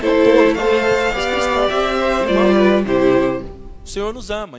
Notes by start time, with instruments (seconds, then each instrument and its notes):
0.00 cello A3, viola E4, violin A4 C5
0.54 viola A4, violin C5 F5
1.12 cello B3, viola G4, violin D5
1.69 cello C4, violin E5
1.98 violin C5
2.26 cello G3, viola F4, violin D5
2.55 violin B4
2.84 cello C3, viola E4, violin G4 C5